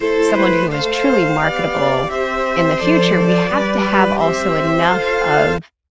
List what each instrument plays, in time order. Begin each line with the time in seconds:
0.00 cello A3, viola E4, violin A4 C5
0.34 violin B4
0.67 viola A4, violin C5 F5
1.39 cello B3, viola G4, violin D5
2.09 cello C4, violin C5 E5
2.78 cello F3, viola A4, violin D5
3.48 cello G3, viola G4, violin B4
4.18 cello C4, violin C5 E5
4.88 cello F4, viola A4, violin F5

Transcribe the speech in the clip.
someone who is truly marketable in the future. We have to have also enough of